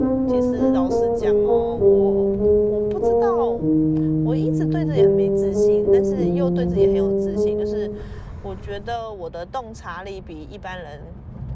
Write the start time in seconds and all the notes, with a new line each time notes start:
0.00 C4
0.27 B3
0.59 C4
0.90 A#3
1.20 G#3
1.47 A#3
1.79 G3
2.38 G#3
3.01 A#3
3.59 D#3
4.95 G3
5.53 G#3
5.86 G3
6.18 F3
6.75 G3
7.34 G#3